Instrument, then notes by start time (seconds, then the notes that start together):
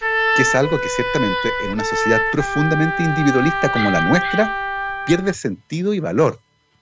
oboe
0.01 A4
0.61 B4
1.76 A4
2.37 G4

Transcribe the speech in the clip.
que es algo que ciertamente en una sociedad profundamente individualista como la nuestra pierde sentido y valor.